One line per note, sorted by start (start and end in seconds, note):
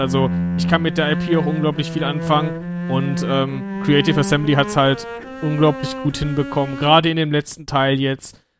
0.00 0.85 F2
0.85 1.72 F3
1.74 2.60 E3
2.60 3.47 F3
3.50 4.35 G3
4.35 4.78 G#3
4.78 5.21 A#3
5.23 6.10 C4
6.10 6.96 C#4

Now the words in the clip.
Also, ich kann mit der IP auch unglaublich viel anfangen. Und ähm, Creative Assembly hat's halt unglaublich gut hinbekommen. Gerade in dem letzten Teil jetzt.